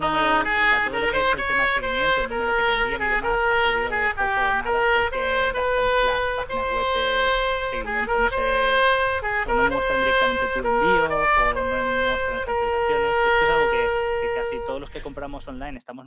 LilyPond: \new Staff \with { instrumentName = "oboe" } { \time 4/4 \tempo 4 = 130 dis'4 gis'4 ais'8 c''8 cis''4 | c''4 ais'4. gis'8 ais'4~ | ais'8 gis'8 g'4 ais'4 c''4 | b'2 c''2~ |
c''4 gis'8 ais'8 c''2 | gis'8 ais'8 c''2 ais'4 | d''4 c''2 ais'4~ | ais'1 | }